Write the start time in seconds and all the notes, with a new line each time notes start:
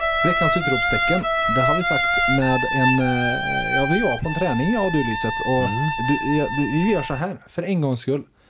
0.00 E5
0.60 F5
1.22 E5
1.80 F5
2.41 A5
2.99 G5
4.24 A5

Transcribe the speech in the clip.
Veckans utropstecken. Det har vi sagt med en... eh, Ja, vi var på en träning, jag och du Lyset. Och Mm. du, ja, du, vi gör så här, för en gångs skull.